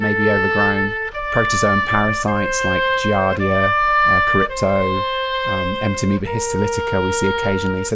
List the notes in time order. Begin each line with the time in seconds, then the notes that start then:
0.00 A4
1.13 D5
2.26 C5
3.39 D5
4.49 C5
6.25 A#4